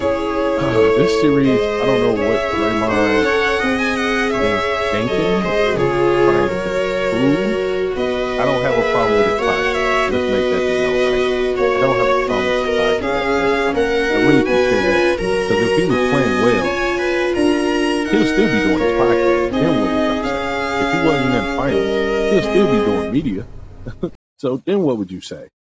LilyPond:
<<
  \new Staff \with { instrumentName = "violin" } { \time 4/4 \tempo 4 = 83 cis''2 dis''4 e''4 | fis''4~ fis''16 gis''16 fis''8 e''4 dis''4 | cis''2. dis''4 | e''4 fis''8 e''8 dis''2 |
cis''4 dis''4 f''4 fis''4 | gis''4 ais''4 gis''2 | ais''4 fis''4 cis''4 dis''4 | f''2 dis''2 | }
  \new Staff \with { instrumentName = "viola" } { \time 4/4 gis'4 cis''4 c''4 cis''4 | c''8 cis''8 dis''4 cis''4. c''8 | gis'4 ais'2 b'4~ | b'4 cis''4 b'2 |
cis''4 b'8 ais'8 gis'4 ais'4 | b'4 ais'4 dis''4 cis''8 b'8 | ais'2. gis'4~ | gis'2 ais'4 gis'4 | }
  \new Staff \with { instrumentName = "viola" } { \time 4/4 e'2 gis'2 | a'4 gis'2 a'8 gis'16 fis'16 | f'4 fis'2. | gis'4 fis'2.~ |
fis'2 cis'4. fis'8~ | fis'8 f'8 fis'2 f'4~ | f'4 dis'4 f'4 dis'4 | cis'2. c'4 | }
  \new Staff \with { instrumentName = "tuba" } { \time 4/4 cis'4 a4 gis4 cis'8 e'8 | dis'8 cis'8 c'4 cis'4 fis8 gis8 | cis4 fis2 b4 | ais8 gis8 ais4 b2 |
ais4 b4 cis'4 ais8 dis'8 | b8 cis'8 fis4 b4 cis'4 | d'4 dis'4 ais4 c'4 | cis'2 g4 gis4 | }
>>